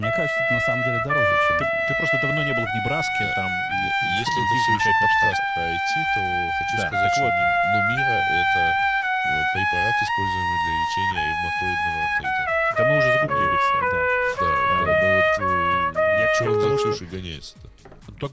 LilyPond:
\new Staff \with { instrumentName = "trumpet" } { \time 4/4 \tempo 4 = 113 e''2 d''4 e''4~ | e''4 fis''2 g''4 | ais''4 a''4 g''2~ | g''4 f''2 g''4~ |
g''4 fis''4 gis''4 ais''4~ | ais''4 gis''2 fis''8 e''8 | dis''4 cis''4 b'4 cis''4 | dis''4 cis''4 dis''4 gis'4 | }